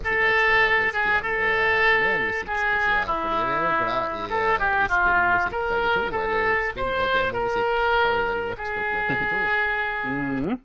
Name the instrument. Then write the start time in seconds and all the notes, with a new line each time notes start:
oboe
0.03 A4
0.93 G#4
1.22 A4
2.46 G#4
3.06 E4
4.29 A4
4.59 G4
4.88 F4
5.51 A#4
6.11 A4
6.77 C5
7.33 A#4
8.57 G#4